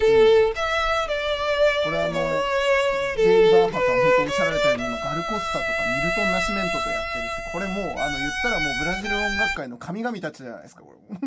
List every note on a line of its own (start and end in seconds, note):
0.00 0.52 A4
0.55 1.08 E5
1.08 2.12 D5
2.12 3.16 C#5
3.16 3.69 A4
3.73 4.26 B4
4.28 4.51 C#5
4.51 4.77 D5
4.78 7.95 E5
7.95 9.02 F#5
9.03 9.56 G5